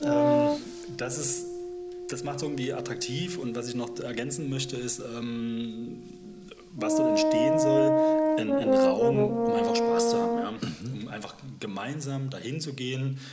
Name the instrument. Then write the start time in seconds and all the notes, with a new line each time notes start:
horn
0.00 D4
0.60 F4
6.78 D#4
8.45 C#4
8.64 C4
8.97 A#3
9.12 G#3
9.26 A#3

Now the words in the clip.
Ähm, das ist, das macht es irgendwie attraktiv und was ich noch ergänzen möchte ist, ähm, was dort entstehen soll, ein, ein, Raum, um einfach Spaß zu haben, ja? Mhm. um einfach gemeinsam dahin zu gehen.